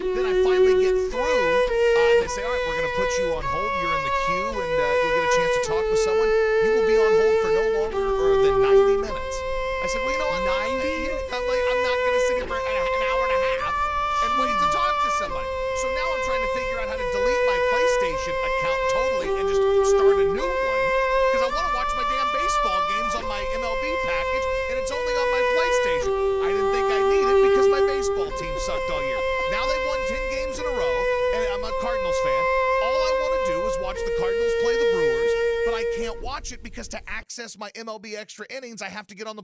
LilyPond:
\new Staff \with { instrumentName = "viola" } { \time 4/4 \tempo 4 = 53 fis'4 b'8 ais'8 b'4 cis''4 | b'4 a'2 g'4 | c''2 b'4 c''4 | d''4. c''4. b'4 |
c''4 g'4 c''4 d''4~ | d''8 c''4. b'4 g'4~ | g'4 c''2 b'4 | c''2 ais'2 | }